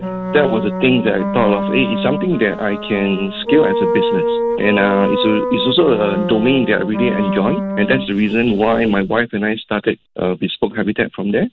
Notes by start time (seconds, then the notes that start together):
0.00 F#3
1.16 G3
2.29 G#3
3.45 A#3
4.59 B3
5.75 F3
6.92 G3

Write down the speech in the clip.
that was a thing that I thought of. Hey, it's something that I can scale as a business. And uh, it's, a, it's also a domain that I really enjoy. And that's the reason why my wife and I started uh, Bespoke Habitat from there.